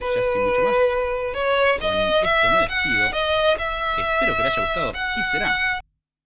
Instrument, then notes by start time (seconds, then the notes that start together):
violin
0.00 B4
1.34 C#5
1.80 D#5
2.23 E5
2.68 F#5
3.12 D#5
3.58 E5
4.94 F#5